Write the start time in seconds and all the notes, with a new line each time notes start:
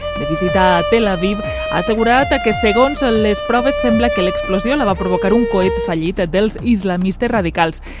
0.00 D5
0.98 D#5
1.99 F5
2.96 D5
4.96 A#4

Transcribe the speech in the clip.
de visita a Tel Aviv, ha assegurat que segons les proves sembla que l'explosió la va provocar un coet fallit dels islamistes radicals.